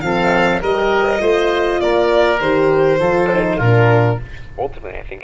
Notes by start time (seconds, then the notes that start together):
0.00 F3 C4 A4 F5
0.61 G3 G4 A#4 D#5
1.19 A3 F4 C5
1.80 A#3 A#4 D5
2.40 D#3 G4 C5
2.99 F3 F4 A4
3.33 D#4
3.56 A#2 D4 F4 A#4